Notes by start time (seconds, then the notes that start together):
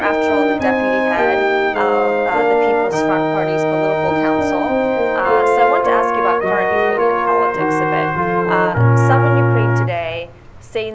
0.00 D#4 A#4 G5
0.29 D4
0.57 C4 C5 G#5
1.15 A#3 G4 G5
1.73 G#3 C5 F5
2.31 A#3 D4 A#4
2.90 D#3 D#4 G5
4.07 D#4
4.38 D4
4.65 C4 C5
4.96 A#3
5.24 A3 F4 F5
5.83 A#3 C#5
6.12 A#4
6.40 F#3 F#4 D#5
6.70 G#3
6.95 A#3 F4 C#5
7.26 C5
7.55 D#3 F#4
8.14 F3 F4 A4
8.48 D#4
8.73 A#2 C#4 F4 A#4